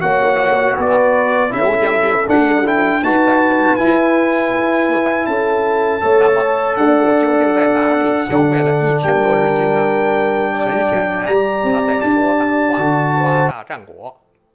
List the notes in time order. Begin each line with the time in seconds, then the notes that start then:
0.00 A#3 F#4 C#5 F#5
0.75 B3 B4 D5
1.49 C#4 E4 E5
1.56 A4
2.26 D4 F#5
2.65 E4 G5
3.03 D#4 F#4 B4 A5
3.76 E4 G#5
5.26 C#4 A4 A5
6.00 A3 A4 C#5
6.76 D4 D5 F#5
8.29 D3 D4 A4
9.02 G3 A#4 G5
10.52 D5
10.91 F#3
11.26 G3 G4 A#5
11.63 C4
12.01 D4 A5
12.77 D3 F#4
13.16 C5